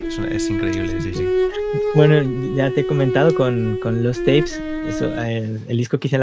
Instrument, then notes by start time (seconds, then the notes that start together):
viola
0.01 E4
1.12 F#4
1.51 G#4
2.24 F#4
4.14 F4
4.50 D#4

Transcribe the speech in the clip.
Mm. Es, es increíble, sí, sí. Bueno, ya te he comentado con, con los tapes, eso, el, el, disco que hice en